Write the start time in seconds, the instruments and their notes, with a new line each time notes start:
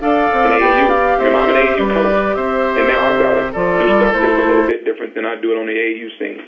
0.00 bassoon D4, clarinet A4, oboe D5, flute F5
0.32 bassoon C4
0.58 bassoon B3, clarinet G4, flute G5
0.89 flute F5
1.17 bassoon C4, oboe C5, flute E5
1.77 bassoon G3, oboe B4, flute D5
2.34 bassoon C4, oboe C5, flute E5
2.96 bassoon C3
3.51 bassoon F3, clarinet F4, oboe A4, flute D5
3.87 bassoon G3
4.12 bassoon A3, clarinet E4, flute C5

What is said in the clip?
in AAU. Remember, I'm an AAU coach, and now I've got to do stuff just a little bit different than I do it on the AAU scene.